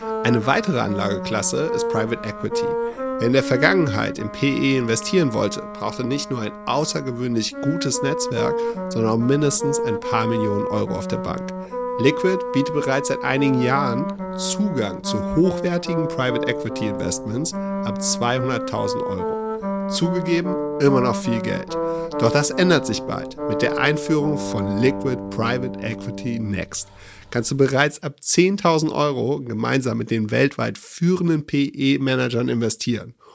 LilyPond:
\new Staff \with { instrumentName = "bassoon" } { \time 4/4 \tempo 4 = 72 a8 gis8 fis4 ais8 gis8 ais8 c'8 | cis'4 gis2.~ | gis4 cis'8 b8 ais8 fis8 gis8 ais8 | b4 fis4 b2 |
a8 g8 fis4 g8 f8 e8 d8 | c4 g4 c'8 b8 a8 g8 | fis8 d8 g8 fis8 e8 d8 c4 | d4 g,2. | }